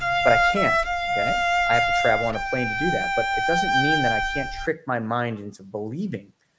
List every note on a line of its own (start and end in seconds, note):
0.00 0.55 F5
0.55 0.84 E5
0.85 2.32 F5
2.34 4.67 G5